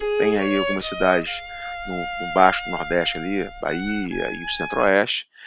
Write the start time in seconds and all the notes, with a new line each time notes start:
0.00 G#4
0.38 C#5
0.81 D#5
1.26 F5
3.64 F#5
4.10 G#5